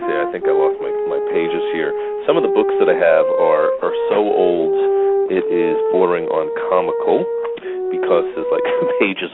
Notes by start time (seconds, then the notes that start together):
0.00 F4
0.41 G4
0.75 G#4
2.26 G4
3.04 C5
3.81 A#4
4.20 G#4
4.54 G4
5.32 A4
6.10 A#4
7.61 F#4
8.32 B4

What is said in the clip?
see. I think I lost my my pages here. Some of the books that I have are are so old it is bordering on comical because there's like pages